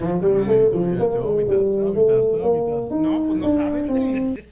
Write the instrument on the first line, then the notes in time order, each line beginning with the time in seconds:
tuba
0.00 F3
0.21 G3
0.47 A3
0.73 F3
0.99 A#3
1.22 G#3
1.47 G3
1.94 A3
2.42 A#3
2.90 D#4
3.43 D4
3.88 C4